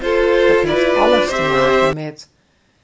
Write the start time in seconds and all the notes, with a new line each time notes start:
0.00 F4 A4 C5
0.63 E4 B4 D5
0.98 D4
1.26 C4 G4 C5 E5